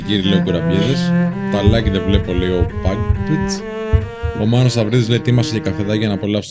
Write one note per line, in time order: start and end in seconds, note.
0.01 0.23 G3
0.23 0.46 F3
0.46 0.90 E3
0.90 1.32 F3
1.32 1.77 G3
1.81 2.24 A3
2.24 2.69 A#3
2.70 3.15 G#3
3.15 3.58 G3
3.58 4.02 A3
4.02 4.47 A#3
4.47 4.92 A#2
4.95 6.25 D#3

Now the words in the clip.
κύριοι, λέει ο Κουραμπιέδες. Τα like δεν βλέπω, λέει ο Pagpit. Ο Μάνος Αυρίδη λέει: Τίμασε και καφεδάκι για να απολαύσουν